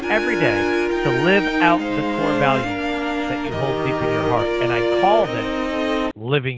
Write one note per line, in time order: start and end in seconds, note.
0.00 0.90 D4
0.00 1.30 F4
0.00 1.76 A#4
0.00 0.89 G#5
0.90 1.77 D#4
0.90 1.77 G5
1.34 2.19 D#4
1.77 2.64 G#3
1.77 2.66 C5
1.77 3.51 F5
2.19 2.41 D4
2.43 2.63 C4
2.63 3.51 A#3
2.63 3.50 D4
2.63 5.69 A#4
3.51 4.37 D#3
3.51 4.36 G4
3.51 4.38 D#5
4.36 5.24 A#3
4.36 5.23 F4
4.36 5.24 D5
5.24 6.11 C4
5.24 6.11 D#4
5.24 6.11 D#5
5.69 6.11 A4